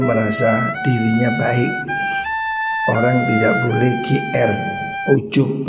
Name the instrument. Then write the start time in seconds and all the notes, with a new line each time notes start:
trumpet
0.00 E5
0.74 F#5
1.87 G5
2.24 A5
2.94 F5
3.69 G5